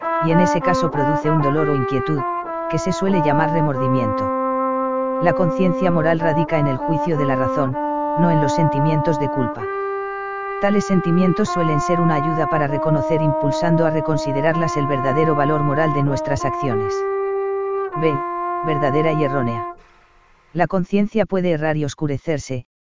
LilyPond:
\new Staff \with { instrumentName = "trombone" } { \time 4/4 \tempo 4 = 97 e'8 d'8 c'8 d'8 e'16 f'16 g'4 f'8 | e'4 d'4 c'2~ | c'2 d'8 e'8 d'8 c'8~ | c'8 d'2. g'8~ |
g'2~ g'8 f'4.~ | f'8 dis'2. f'8~ | f'2 dis'8 f'8 g'4~ | g'4 f'2. | }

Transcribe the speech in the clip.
y en ese caso produce un dolor o inquietud, que se suele llamar remordimiento. La conciencia moral radica en el juicio de la razón, no en los sentimientos de culpa. Tales sentimientos suelen ser una ayuda para reconocer impulsando a reconsiderarlas el verdadero valor moral de nuestras acciones. B. Verdadera y errónea. La conciencia puede errar y oscurecerse,